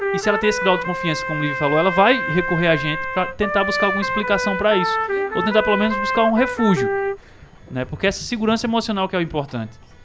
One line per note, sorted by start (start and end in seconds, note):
0.00 0.21 G4
0.22 0.42 A4
0.42 0.84 B4
0.84 3.37 C5
3.41 4.01 D5
4.01 4.22 C5
4.22 4.64 B4
4.69 5.08 A4
5.08 5.29 G4
5.30 5.50 A4
5.50 5.89 B4
5.89 6.31 C5
6.35 6.56 B4
6.57 6.76 A4
6.76 7.18 G4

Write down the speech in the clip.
E se ela tem esse grau de confiança, como o Livy falou, ela vai recorrer a gente para tentar buscar alguma explicação para isso. Ou tentar pelo menos buscar um refúgio. Né? Porque essa segurança emocional que é o importante.